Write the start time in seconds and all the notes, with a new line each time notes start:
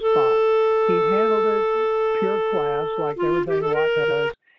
0.00 A4
3.16 F4
3.47 G4
3.61 A4
3.74 A#4